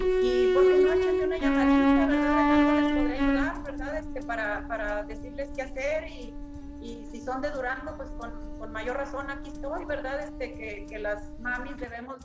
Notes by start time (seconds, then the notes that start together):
0.00 F#4
1.40 C#4
2.10 D4
3.17 C#4
3.49 D4